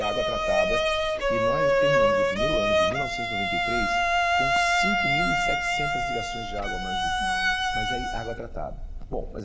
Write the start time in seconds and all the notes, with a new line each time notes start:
0.00 D#5
1.20 C#5
2.35 D#5
2.94 F5
6.62 F#5